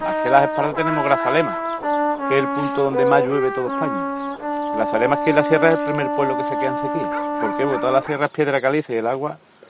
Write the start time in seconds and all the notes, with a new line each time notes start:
0.00 D#4
0.75 E4
1.82 D4
2.18 C#4
2.92 B3
3.29 G4
3.65 C#4
4.39 D4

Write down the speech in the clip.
Aquí en las espaldas tenemos Grazalema, que es el punto donde más llueve toda España. La Salema es que la sierra es el primer pueblo que se queda en sequía. ¿Por qué? Porque toda la sierra es piedra caliza y el agua